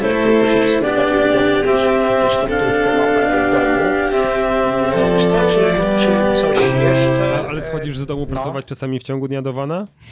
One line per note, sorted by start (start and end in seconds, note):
0.00 0.82 A3
0.00 0.82 E4
0.00 0.82 A4
0.00 0.82 C5
0.82 1.64 B3
0.82 1.64 D4
0.82 2.46 G4
0.82 1.64 D5
1.64 2.47 C4
1.64 3.29 C4
1.64 2.48 E5
2.47 4.11 D4
2.47 3.30 A4
2.47 4.11 F5
3.29 4.10 B3
3.29 4.91 G4
4.10 4.93 C4
4.10 5.35 C4
4.10 4.93 E5
4.91 5.74 F3
4.91 5.73 A4
4.91 6.59 D5
5.35 5.53 B3
5.53 5.74 A3
5.74 6.57 G3
5.74 6.59 B3
5.74 7.40 G4
6.59 7.42 C3
6.59 7.41 E4
6.59 7.41 C5